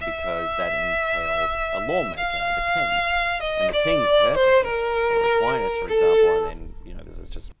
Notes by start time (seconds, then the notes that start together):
0.00 E5
2.16 F5
3.40 D#5
3.73 D5
4.34 C5
4.63 A#4
5.88 A4